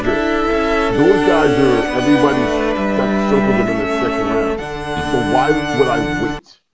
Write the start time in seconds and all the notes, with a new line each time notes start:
0.00 D4 E4 A4 E5
0.51 C#4
0.92 D4 F#5
1.39 C#4
1.86 B3 B4
2.30 A3
2.76 G3 E5
3.65 A3 C#4 A4
4.57 D3 D4 F#5